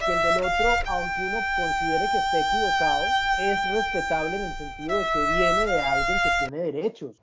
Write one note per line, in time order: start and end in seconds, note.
0.00 0.41 E5
0.42 0.83 F5
0.85 4.88 G5
4.88 5.67 E5
5.67 6.48 F5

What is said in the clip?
que el del otro, aunque uno considere que esté equivocado, es respetable en el sentido de que viene de alguien que tiene derechos.